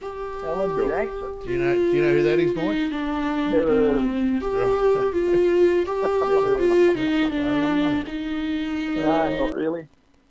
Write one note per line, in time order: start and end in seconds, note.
0.01 1.46 G4
1.46 2.56 F4
2.56 2.91 D#4
2.91 3.64 D4
3.68 4.41 C4
4.41 5.13 G4
5.13 5.86 F4
5.86 6.59 G4
6.59 6.95 F4
6.95 7.30 D#4
7.30 8.03 D4
8.07 9.52 D#4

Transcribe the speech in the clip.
Alan Sure. Jackson. Do you know? Do you know who that is, Mike? Never heard of him. Right. Never heard of him. That's a worry, isn't it? No, not really.